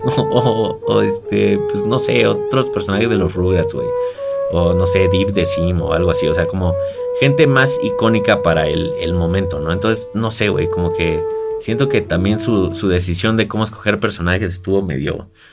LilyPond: \new Staff \with { instrumentName = "horn" } { \time 4/4 \tempo 4 = 149 a'2 ais'4 gis'4~ | gis'2.~ gis'16 fis'8.~ | fis'16 ais'4 b'4 cis''4 b'8.~ | b'4~ b'16 cis''4 b'4.~ b'16~ |
b'16 cis''4 b'2~ b'8.~ | b'1~ | b'2 a'2~ | a'4 gis'4 e'2 | }